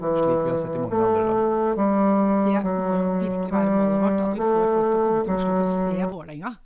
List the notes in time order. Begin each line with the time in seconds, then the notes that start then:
0.00 E3
0.89 A3
1.75 G3
2.62 F#3
3.50 G3
4.37 A3
5.27 F#3